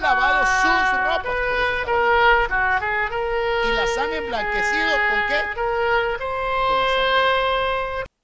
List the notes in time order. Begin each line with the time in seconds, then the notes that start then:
0.00 F#4
1.24 B4
1.86 A#4
2.49 F#4
2.80 G#4
3.10 A#4
4.36 G#4
5.56 A#4
6.19 C5